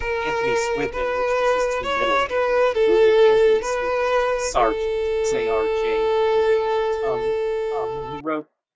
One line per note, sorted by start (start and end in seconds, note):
0.00 0.91 A#4
0.92 1.83 B4
1.83 2.28 C#5
2.29 2.74 B4
2.74 3.61 A4
3.61 4.52 B4
4.58 8.20 A4